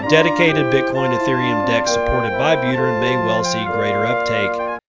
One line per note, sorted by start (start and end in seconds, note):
0.00 0.50 D4
0.00 0.47 F4
0.00 0.45 D5
0.00 0.47 A#5
0.47 0.95 E4
0.47 0.92 G4
0.47 1.39 C5
0.47 0.93 G5
0.94 1.16 F4
0.94 2.31 F4
0.94 1.85 A5
1.16 1.38 E4
1.38 1.61 D4
1.38 2.28 D5
1.61 1.84 C4
1.85 2.76 A#3
1.85 2.73 G5
2.28 2.76 E4
2.28 3.64 C5
2.73 2.98 A3
2.73 4.79 F4
2.73 3.41 A5
2.99 3.18 G3
3.18 3.63 F3
3.44 3.65 G5
3.65 4.79 A#3
3.65 4.79 D5
3.65 4.56 F5
4.58 4.67 G5
4.67 4.78 G#5